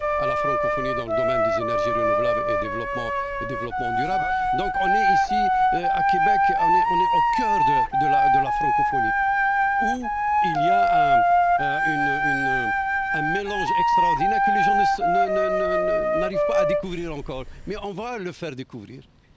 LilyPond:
\new Staff \with { instrumentName = "flute" } { \time 4/4 \tempo 4 = 114 d''2 e''4 d''4~ | d''4 cis''2 fis''4~ | fis''4 g''4 fis''4 g''4~ | g''8 a''8 ais''4 a''4 g''4 |
gis''4 g''2 gis''4 | f''2 g''2~ | g''4. gis''8 ais''4 g''4~ | g''8 f''8 dis''2 d''4 | }